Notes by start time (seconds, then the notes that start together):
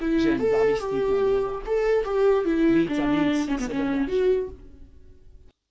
0.00 E4
0.39 A4
0.79 G4
1.66 A4
2.04 G4
2.45 E4
2.88 D4
3.48 C#4
3.59 B3
3.69 C#4
4.08 F#4